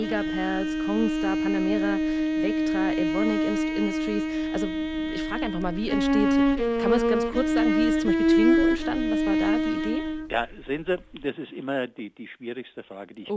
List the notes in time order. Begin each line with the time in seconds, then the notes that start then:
0.00 D#4
5.88 C#4
6.58 A#3
7.34 D#4
8.05 E4
8.79 D#4